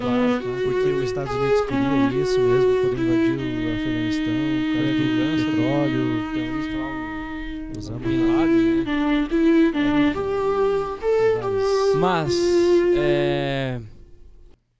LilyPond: \new Staff \with { instrumentName = "viola" } { \time 4/4 \tempo 4 = 142 b4 fis'2 gis'4 | cis'4 fis'2 e'4 | dis'1~ | dis'1~ |
dis'2. e'4~ | e'4 d'4 e'4 d'4 | g'2 a'4 g'4~ | g'4 f'2. | }